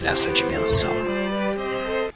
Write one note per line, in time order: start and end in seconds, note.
0.00 0.26 C4
0.00 0.79 E4
0.00 0.52 G4
0.00 1.04 C5
0.26 0.52 B3
0.53 1.05 A3
0.53 0.78 A4
0.78 1.32 F4
0.78 1.29 C5
1.04 1.55 G3
1.04 1.57 D5
1.29 1.85 G4
1.29 1.56 B4
1.55 2.08 C4
1.55 2.10 C5
1.55 2.10 D#5
1.85 2.10 A4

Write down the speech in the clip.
nessa dimensão.